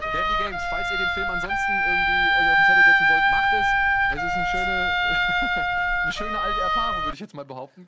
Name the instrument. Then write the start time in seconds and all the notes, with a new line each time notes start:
oboe
0.00 D#5
0.51 F5
1.48 G5
4.16 F5
6.16 D#5